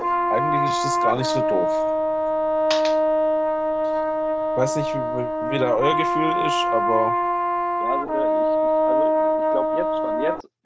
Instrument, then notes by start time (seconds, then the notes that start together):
trombone
0.00 F4
1.16 D#4
5.80 F4
8.07 D#4